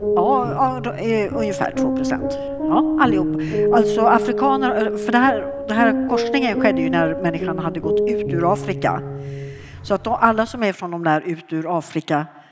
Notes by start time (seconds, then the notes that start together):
0.00 G#3
0.44 C#3
1.30 C#4
1.75 C4
2.21 C#4
2.59 D#4
3.04 D#3
3.51 G#3
5.23 C#4
5.77 C4
6.08 A#3
6.54 C4
6.96 C#4
7.38 F#3
7.83 G#3
8.25 C#3